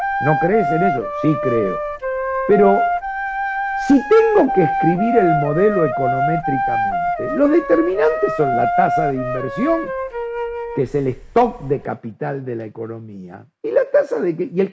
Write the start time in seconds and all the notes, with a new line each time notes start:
0.00 G5
0.51 F5
1.00 D5
2.01 C5
2.50 F5
3.00 G5
3.95 G#5
4.46 G5
4.96 F5
5.44 D#5
5.92 F5
6.42 G5
6.91 F5
7.15 D#5
7.43 C#5
7.93 D#5
8.39 F5
9.14 D#5
9.38 C#5
9.86 C5
10.11 A#4